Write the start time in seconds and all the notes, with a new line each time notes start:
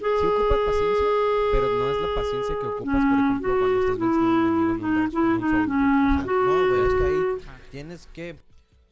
0.00 G#4
2.83 C#4
3.40 F#4
3.96 E4
4.79 D#4
5.12 E4
5.38 D#4
5.66 C#4
6.24 F#4